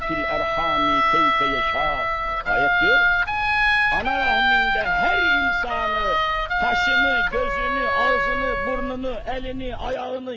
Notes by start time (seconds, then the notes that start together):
0.00 E5
2.44 F5
3.26 G#5
4.04 G5
4.84 F5
5.69 D#5
6.49 F5
7.31 C#5